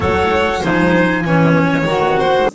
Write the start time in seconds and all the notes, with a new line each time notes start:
0.00 F#3 A4 C#5 F#5
0.60 F3 D#4 C5 G#5
1.24 E3 C#4 C#5
1.85 D#3 F#4 F#5
2.18 C5